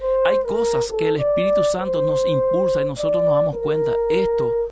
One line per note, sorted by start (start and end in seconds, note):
0.00 0.44 C5
0.44 0.88 A#4
0.90 1.18 A4
1.18 1.77 D5
1.77 2.95 C5
2.96 3.52 D5
3.52 4.70 A#4